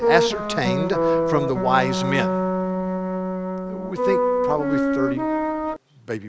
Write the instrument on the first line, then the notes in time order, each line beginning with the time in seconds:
bassoon
0.00 A#3
0.29 G#3
0.63 F#3
0.90 E3
1.54 F#3
3.94 B3
4.58 C#4
5.16 D#4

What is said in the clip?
ascertained from the wise men. We think probably 30 baby